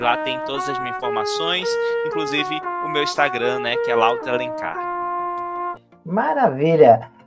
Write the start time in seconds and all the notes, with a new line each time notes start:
0.00 D#4
0.55 F#4
1.03 G#4
1.61 A#4
2.11 G#4
2.37 F#4
2.62 F4
3.17 F#4
3.41 G#4
3.71 A#4
4.21 D#4
4.73 F4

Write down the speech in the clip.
lá tem todas as minhas informações, inclusive o meu Instagram, né, que é Lautre Alencar. Maravilha!